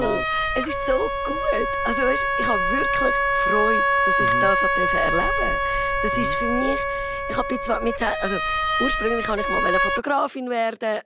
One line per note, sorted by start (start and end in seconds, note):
0.00 0.67 D#5
0.67 7.99 C#5
7.99 9.33 D#5
9.36 10.00 C#5